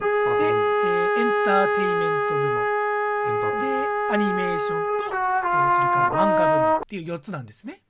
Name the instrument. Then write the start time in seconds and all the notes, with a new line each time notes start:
trombone
0.01 G#4
5.11 F#4
5.43 F4
6.12 D#4